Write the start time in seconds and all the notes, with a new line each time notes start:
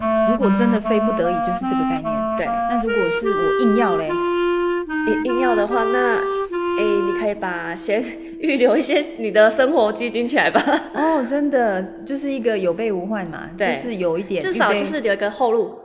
0.00 A3
0.39 G3
0.83 A3
1.22 A#3
1.60 C4
2.02 A3
2.43 A#3
2.85 A#4
3.22 G4
4.07 F4
4.85 D#4
5.25 F4
5.68 G4
6.49 F4
7.26 E4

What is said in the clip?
如果真的非不得已，就是这个概念。对，那如果是我硬要嘞，你硬要的话，那哎，你可以把先预留一些你的生活基金起来吧。哦，真的就是一个有备无患嘛，就是有一点，至少就是留一个后路。